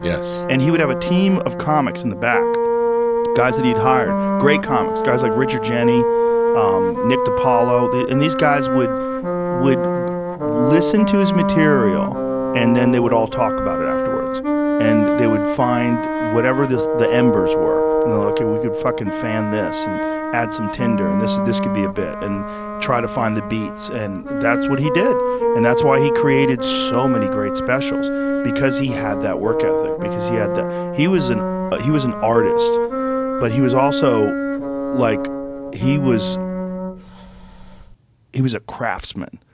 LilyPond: \new Staff \with { instrumentName = "bassoon" } { \time 4/4 \tempo 4 = 52 f2 ais4 a8 g8 | a4 ais4 b4 c'4 | f4 d8 g4 c4 c'8~ | c'8 d'4 dis'4 dis4.~ |
dis8 dis'4. g4 gis4~ | gis4 cis'8 b8 ais4 c'4 | cis'4 cis8 dis8 f4 fis8 gis8 | ais8 c'8 cis'4 cis4 fis4 | }